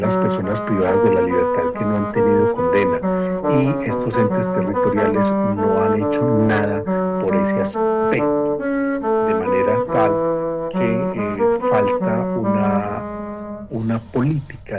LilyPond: \new Staff \with { instrumentName = "bassoon" } { \time 4/4 \tempo 4 = 140 fis4 gis4 ais4 b4 | gis4 ais4 b4 fis4 | d8 cis8 b,8 b8 fis4 b8 a8 | g4 a4 d2 |
fis4 g4 a4 d4 | cis'4 a4 b4 e4~ | e4 fis4 gis8 ais8 b4 | fis4 g4 gis2 | }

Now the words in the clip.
las personas privadas de la libertad que no han tenido condena. Y estos entes territoriales no han hecho nada por ese aspecto, de manera tal que eh, falta una, una política